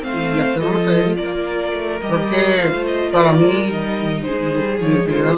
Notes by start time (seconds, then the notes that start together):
0.00 A3 C4 C5 F5
0.58 F3 F4 A4 D#5
1.16 A#3 A#4 D5
1.72 A3
2.00 G3 G4 D#5
2.56 A3 F4 C5 F5
2.86 D#5
3.09 A#3 A#4 D5
3.40 G#3
3.65 G3 D#4 D#5
4.23 G#3 G#4 C5
4.55 G3
4.78 F3 G#3 C#5
5.08 C#3 F4 C5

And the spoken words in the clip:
y hacer una cadenita. Creo que para mí, y, mi opinión al